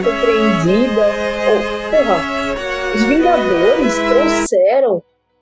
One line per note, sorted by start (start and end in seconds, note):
0.00 0.66 C#4
0.00 2.55 G#4
0.00 0.65 C#5
0.00 0.65 E5
0.65 1.93 G#3
0.65 1.93 C5
0.65 1.91 D#5
1.91 2.57 C#4
1.91 3.18 C#5
1.91 2.55 E5
2.56 3.19 A#3
2.56 3.83 F#4
2.56 3.20 F#5
3.18 3.51 B3
3.18 4.14 B4
3.18 3.82 D#5
3.52 3.83 A#3
3.82 4.46 G#3
3.82 4.46 E4
3.82 4.46 E5
4.16 4.46 A#4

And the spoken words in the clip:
compreendida. Ou, porra, os Vingadores trouxeram,